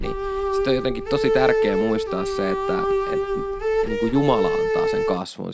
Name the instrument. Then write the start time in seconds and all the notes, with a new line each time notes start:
viola
0.03 G4
1.05 A4
2.06 G4
3.60 A4
3.87 A#4
4.14 A4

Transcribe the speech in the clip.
niin sitten on jotenkin tosi tärkeää muistaa se, että et, niinku Jumala antaa sen kasvun.